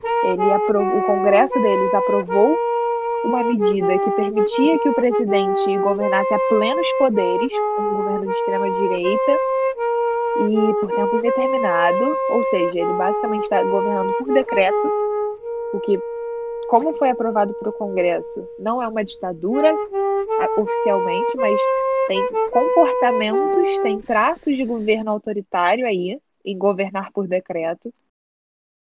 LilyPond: \new Staff \with { instrumentName = "saxophone" } { \time 4/4 \tempo 4 = 80 ais'8 gis'8 fis'4 b'4 ais'4~ | ais'8. gis'16 g'8. gis'16 ais'8. gis'16 g'4 | c''4. ais'8 gis'4 ais'4 | c''4 ais'4 gis'8 ais'8 c''4~ |
c''4 gis'4 ais'4 gis'16 ais'16 gis'8~ | gis'8 ais'2.~ ais'8~ | ais'2 gis'8 g'8 a'8 ais'8~ | ais'8 c''4 b'16 a'16 b'4 g'4 | }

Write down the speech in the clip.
Ele aprovou, o Congresso deles aprovou uma medida que permitia que o presidente governasse a plenos poderes, um governo de extrema direita, e por tempo indeterminado, ou seja, ele basicamente está governando por decreto, o que, como foi aprovado para o Congresso, não é uma ditadura oficialmente, mas tem comportamentos, tem traços de governo autoritário aí, em governar por decreto.